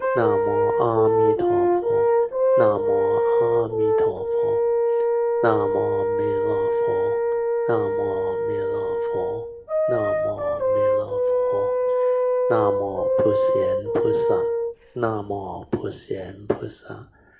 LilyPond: \new Staff \with { instrumentName = "horn" } { \time 4/4 \tempo 4 = 130 c''8 ais'4. a'4 f'4 | ais'4 c''4 ais'2 | a'4 ais'2.~ | ais'1~ |
ais'1~ | ais'4 dis''4. d''8 c''4 | b'1 | c''2 ais'2 | }